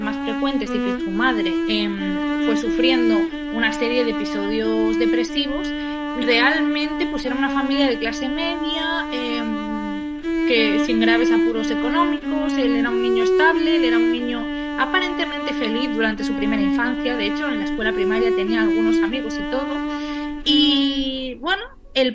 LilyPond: \new Staff \with { instrumentName = "viola" } { \time 4/4 \tempo 4 = 91 cis'4 b8 e'4. d'4 | e'4 d'2 e'4 | d'2. cis'4 | d'2.~ d'8 e'8 |
d'8 e'4 d'4 cis'4 fis'8~ | fis'8 e'4 d'2~ d'8~ | d'8 cis'4 d'4. fis'4 | e'4 d'2 cis'4 | }